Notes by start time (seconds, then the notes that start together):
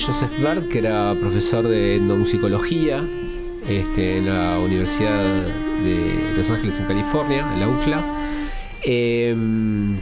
0.01 D4
0.30 D#4
0.60 F4
3.64 D#4
4.83 D4
5.46 D#4
6.67 D4